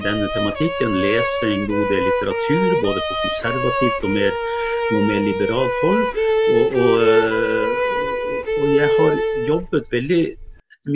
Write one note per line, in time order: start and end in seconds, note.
0.00 0.54 D#5
0.54 1.68 C#5
1.69 2.26 B4
2.30 2.83 A#4
2.83 3.41 D#5
3.43 4.01 C#5
4.02 5.57 A#4
5.57 6.14 B4
6.14 6.71 A4
6.74 6.99 G4
6.99 7.28 A4
7.29 8.43 B4
8.45 9.60 A4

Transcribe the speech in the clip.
denne tematikken. Lese en god del litteratur, både på konservativt og mer, mer liberalt hold. Eh, og, jeg har jobbet veldig etter